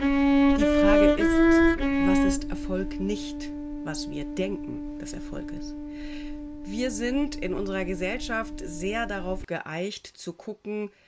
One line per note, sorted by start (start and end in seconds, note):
0.00 0.59 C#4
0.59 1.18 D4
1.18 1.77 E4
1.79 2.36 C#4
2.36 9.42 D4